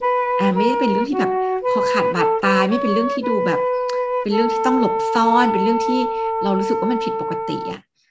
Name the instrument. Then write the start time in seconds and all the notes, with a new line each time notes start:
saxophone
0.00 B4
0.53 A#4
1.09 F#4
1.61 B4
2.14 A4
2.43 B4
2.68 C#5
3.20 B4
4.28 A4